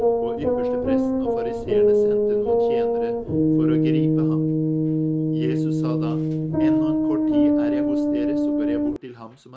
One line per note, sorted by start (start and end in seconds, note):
0.00 0.41 A#3
0.43 0.84 B3
0.84 1.25 C4
1.25 1.65 A#3
1.68 2.45 G#3
2.45 3.26 A#3
3.28 6.52 D#3
6.53 7.30 D#4
7.30 8.92 D4